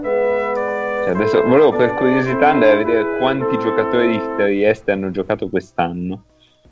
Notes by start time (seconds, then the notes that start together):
0.00 G#3 B3 B4 E5
0.55 D5
1.13 A3 E4 A4 C5
1.70 B3 D4 D5
1.96 G#4
2.26 C4 E4 A4 C5
2.53 D4
2.80 E4 G#4 B4
3.37 A3 C4 E4 A4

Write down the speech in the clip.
Cioè adesso volevo per curiosità andare a vedere quanti giocatori di Trieste hanno giocato quest'anno.